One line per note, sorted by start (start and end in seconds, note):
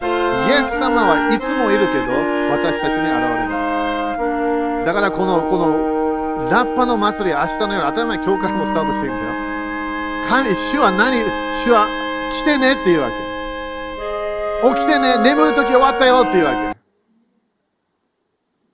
0.00 0.69 A3
0.00 0.34 F4
0.00 0.71 C5
0.00 1.03 F5
0.34 0.69 C4
0.69 1.38 A#3
0.69 1.41 D4
0.69 1.39 A#4
1.03 1.38 G5
1.39 2.08 C4
1.39 2.09 D#4
1.39 2.08 C5
1.39 2.78 G#5
2.08 2.79 D4
2.08 2.79 F4
2.08 3.47 A#4
2.78 4.18 D#4
2.78 3.44 D#4
2.78 3.48 G5
3.44 4.14 G#3
3.44 4.18 C5
3.44 4.90 F5
4.17 4.87 A#3
4.17 4.87 D4
4.17 9.06 A#4
4.89 6.98 D#3
4.89 13.97 D#4
4.89 8.33 G5
6.99 8.38 D#4
8.33 9.06 G3
8.33 9.03 A#5
9.06 14.64 G#3
9.06 14.64 C5
9.06 13.95 G#5
13.97 15.34 G#4
13.97 14.65 D#5
14.65 14.98 C#4
14.65 16.06 C#5
14.65 15.35 F5
14.98 15.33 C4
15.34 16.04 A#3
15.34 16.03 A#4
15.34 16.73 F#5
16.05 16.73 G#3
16.05 16.73 D#4
16.05 16.73 C5